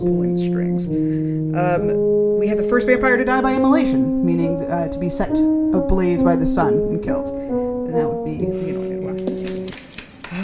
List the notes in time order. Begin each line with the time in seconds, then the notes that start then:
0.00 F3
0.85 D#3
1.76 G#3
3.53 C4
4.40 C#4
5.29 D#4
5.74 C#4
6.16 C4
6.59 G#3
7.06 C#4
7.49 B3
7.92 A#3
8.39 F#3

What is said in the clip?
pulling the strings. Um, we had the first vampire to die by immolation, meaning uh, to be set ablaze by the sun and killed. And that would be the anointed one.